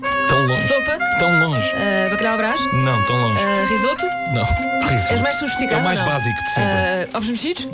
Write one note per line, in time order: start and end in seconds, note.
0.02 0.47 C#5
0.47 0.97 D#5
0.99 1.49 F5
1.51 2.48 D#5
2.48 3.46 C#5
3.46 3.96 C5
3.97 5.45 F5
5.45 5.95 F#5
5.97 6.96 G#5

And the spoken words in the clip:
Tão longe. Sopa? Tão longe. Ah, bacalhau brás? Não, tão longe. Ah, risoto? Não. És mais sofisticado? É o mais não? básico de sempre. Ah, ovos mexidos?